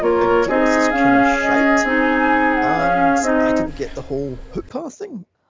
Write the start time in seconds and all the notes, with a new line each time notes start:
0.00 A#3 F4 A#4 C#5
0.47 C4 D#4 G#4 D#5
0.90 C#4 F5
1.40 D#5
1.83 C4 D#4 G#5
2.54 F#5
2.76 C#4 F5
3.21 C4 D#4 D#5